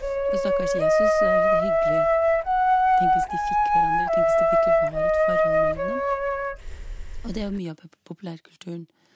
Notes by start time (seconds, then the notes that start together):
0.00 C#5
0.79 D#5
1.60 E5
2.43 F#5
3.28 G#5
4.07 E5
4.92 D#5
5.75 C#5